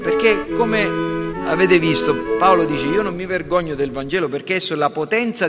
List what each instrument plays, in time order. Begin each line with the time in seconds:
0.00 tuba A3, viola C#4, clarinet A4, oboe C#5
0.24 viola D4
0.46 tuba E3, viola E4, clarinet G#4, oboe B4
1.32 tuba F#3, viola C#4, clarinet F#4, oboe A4
1.79 tuba G#3, viola B3, clarinet E4, oboe B4
2.24 tuba A3, viola A3, oboe C#5
2.69 tuba G#3, viola B3, oboe B4